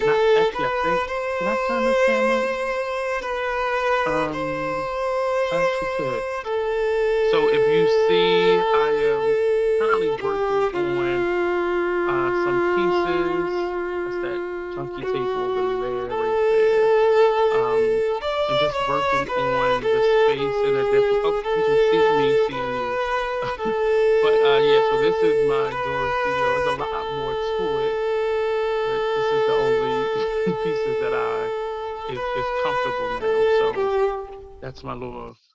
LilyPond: \new Staff \with { instrumentName = "violin" } { \time 4/4 \tempo 4 = 56 a'8 b'8 c''2 b'4 | c''2 a'2~ | a'4. g'8 f'2~ | f'2 fis'4 a'4~ |
a'4 d''8 cis''8 b'8 a'8 gis'4 | a'4 b'4 a'2 | b'4 a'2.~ | a'2 b'4 a'8 g'8 | }